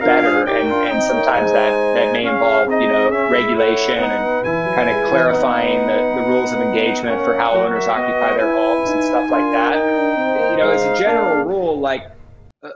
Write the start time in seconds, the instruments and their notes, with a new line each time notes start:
0.00 tuba D4, horn F4, trombone A#4, trumpet F5
0.25 trombone G#4
0.45 tuba D#4, trombone G4, horn A#4, trumpet G5
0.68 tuba D4, trombone F4
0.89 tuba C4, trombone D#4, horn D#5
1.08 tuba A#3, horn C#5
1.33 tuba G#3, horn C5, trumpet G#5
2.21 tuba C#4, trombone C#4, horn G#4, trumpet F5
2.65 tuba C4, trombone D#4, trumpet D#5
3.09 tuba C#4, trombone C#4, trumpet E5
3.32 tuba G#3, trombone E4
3.53 tuba A3, horn C#5, trumpet F#5
3.97 tuba B3, trombone D#4, horn B4
4.43 tuba E3, trombone E4, trumpet G#5
4.64 tuba F#3
4.89 tuba G#3
5.07 tuba E3
5.28 tuba B3, trombone D#4, trumpet F#5
7.07 tuba A#3, trombone C#4, horn C#5
7.50 tuba F#3, trombone F#4, horn A#4
7.74 trumpet E5
7.95 tuba B3, horn B4, trumpet D#5
8.38 trombone E4, tuba E4, trumpet G#5
8.85 tuba D#4
9.30 tuba D4, trombone F4, horn A#4
9.71 trombone D#4, tuba D#4, trumpet G5
9.95 tuba D4
10.15 tuba C4, horn C5
10.35 tuba A#3
10.60 tuba G#3, trumpet F5
11.03 tuba A#3, trombone D4, horn A#4
11.28 horn G#4